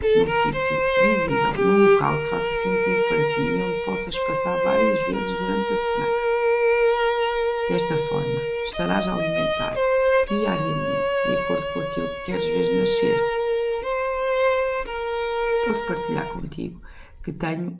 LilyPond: \new Staff \with { instrumentName = "violin" } { \time 4/4 \tempo 4 = 117 a'8 ais'8 c''4. ais'8 g'4 | ais'1 | c''2 ais'2~ | ais'1~ |
ais'4 dis''2 c''4 | cis''1 | ais'2. c''4~ | c''4 ais'2. | }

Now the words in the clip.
num sítio visível, num local que faça sentido para ti e onde possas passar várias vezes durante a semana. Desta forma, estarás a alimentar diariamente, de acordo com aquilo que queres ver nascer. Posso partilhar contigo que tenho